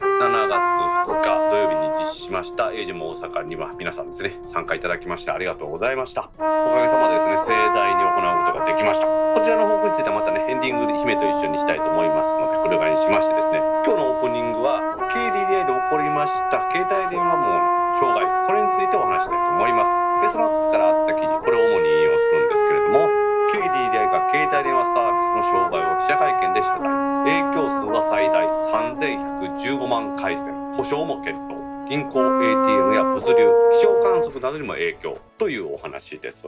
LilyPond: \new Staff \with { instrumentName = "trombone" } { \time 4/4 \tempo 4 = 56 g'8 f'8 dis'4 f'2~ | f'2 dis'4 f'4 | dis'2 d'4 dis'4~ | dis'2 fis'2 |
f'4 fis'4 f'4 dis'4 | ais'4 gis'4 fis'4 f'4 | fis'4 cis'4 dis'4 cis'4~ | cis'2 c'4 ais4 | }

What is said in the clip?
7月2日土曜日に実施しました。エイジも大阪には皆さんですね。参加いただきましてありがとうございました。おかげさまでですね盛大に行うことができました。こちらの報告についてはまたねエンディングで姫と一緒にしたいと思いますのでこれぐらいにしましてですね。今日のオープニングは KDDI で起こりました。携帯電話網の障害。それについてお話したいと思います。SMAX からあった記事これを主に引用するんですけれども KDDI が携帯電話サービスの障害を記者会見で謝罪。影響数は最大3115万回線保証も検討。銀行 ATM や物流気象観測などにも影響というお話です。